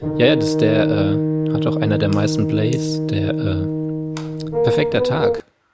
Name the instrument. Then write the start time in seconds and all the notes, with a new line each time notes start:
tuba
0.02 D#3
4.51 A#3
4.95 B3
5.18 A#3